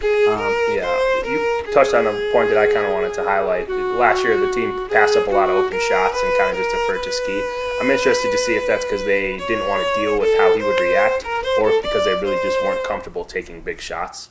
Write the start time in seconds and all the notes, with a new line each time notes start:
0.01 G#4
0.37 A#4
0.82 C5
1.23 A#4
1.65 G#4
3.67 F#4
4.88 G#4
5.31 F#4
5.71 A#4
6.12 B4
6.52 A#4
6.93 B4
9.38 C#5
10.20 A4
10.59 C5
11.24 A#4
11.43 C5
11.63 A4
11.83 D5
12.24 C5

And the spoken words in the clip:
Um, yeah, you touched on a point that I kind of wanted to highlight. Last year, the team passed up a lot of open shots and kind of just deferred to Ski. I'm interested to see if that's because they didn't want to deal with how he would react, or if because they really just weren't comfortable taking big shots.